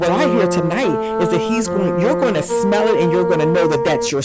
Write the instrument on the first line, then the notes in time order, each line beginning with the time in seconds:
bassoon
0.00 F3
0.81 A3
1.64 F3
2.47 A#3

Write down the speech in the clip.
what I hear tonight is that he's going, you're going to smell it and you're going to know that that's your